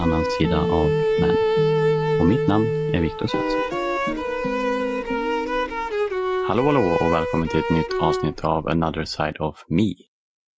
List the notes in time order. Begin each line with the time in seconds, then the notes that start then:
0.00 B4
0.43 A4
3.27 B4
3.70 C#5
4.16 B4
5.05 A#4
5.46 B4
5.69 A#4
5.91 G#4
6.10 F#4
6.56 B4
7.45 A#4
7.89 F#4